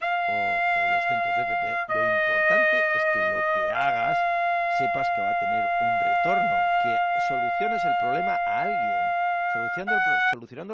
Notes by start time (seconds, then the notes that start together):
0.01 F5
1.88 D#5
3.74 F5
9.87 F#5